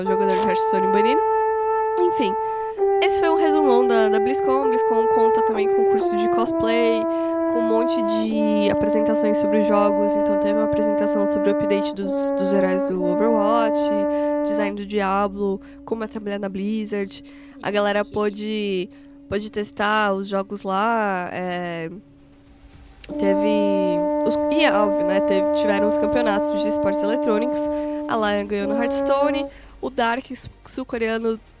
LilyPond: \new Staff \with { instrumentName = "horn" } { \time 4/4 \tempo 4 = 65 a'2. g'4~ | g'4 a'4 g'8 f'8 e'4~ | e'4 d'2.~ | d'4 cis'4 d'2 |
cis'1~ | cis'1~ | cis'4 d'2.~ | d'2. cis'4 | }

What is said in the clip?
o jogador de Hearthstone banido. Enfim, esse foi um resumão da, da BlizzCon. BlizzCon conta também com curso de cosplay, com um monte de apresentações sobre os jogos. Então teve uma apresentação sobre o update dos, dos heróis do Overwatch, design do Diablo, como é trabalhar na Blizzard. A galera pôde, pôde testar os jogos lá. É, teve. Os, e é óbvio, né? Teve, tiveram os campeonatos de esportes eletrônicos. A Lion ganhou no Hearthstone. O Dark sul-coreano